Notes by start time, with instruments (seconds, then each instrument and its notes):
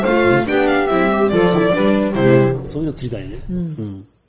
0.00 double bass A3, saxophone C5, violin F5
0.07 viola F4
0.45 double bass B3, viola D4, saxophone G4, violin G5
0.67 violin F5
0.86 double bass C4, viola E4, violin E5
1.11 viola G4
1.28 double bass F3, viola F4, saxophone A4, violin D5
1.52 viola E4
1.71 double bass G3, viola D4, saxophone B4
2.14 double bass C3, viola E4, saxophone G4, violin C5